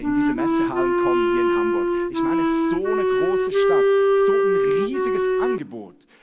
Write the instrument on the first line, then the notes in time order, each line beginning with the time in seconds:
clarinet
0.00 D4
0.34 E4
0.72 F4
2.11 E4
2.81 F#4
3.50 G4
4.90 F#4